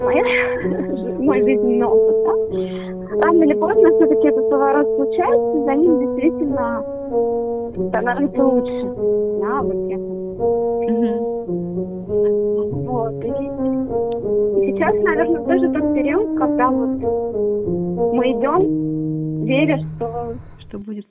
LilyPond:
\new Staff \with { instrumentName = "tuba" } { \time 4/4 \tempo 4 = 97 b4 fis4 gis4 a4 | fis4 gis4 a2~ | a8 ais4 b4 cis'4 ais8~ | ais8 fis4 b4 gis4 fis8~ |
fis8. ais4.~ ais16 f8 fis8 gis8~ | gis8 cis4 cis'8 c'8 ais8 gis8 g8 | gis8 ais8 c'8 d'8 dis'8 d'8 c'8 ais8 | gis8 f8 ais4 dis2 | }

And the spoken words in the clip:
моя, мой жизненный опыт, да, рано или поздно все-таки этот поворот случается, и за ним действительно становится лучше. Я там. Mm-hmm. Вот. И, и сейчас, наверное, тоже тот период, когда вот мы идем, веря, что... Что будет